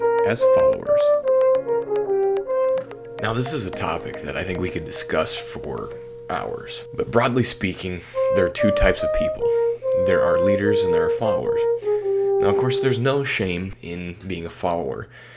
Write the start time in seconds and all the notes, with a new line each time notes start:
0.00 A#4
0.39 C5
0.85 D5
1.23 C5
1.65 A#4
1.86 G#4
2.05 G4
2.45 C5
2.86 A#4
8.13 C5
8.57 D5
8.98 D#5
9.39 A#4
9.81 C5
10.62 A#4
11.22 C5
11.45 A#4
11.82 G#4
12.01 G4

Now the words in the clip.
as followers. Now, this is a topic that I think we could discuss for hours. But broadly speaking, there are two types of people there are leaders and there are followers. Now, of course, there's no shame in being a follower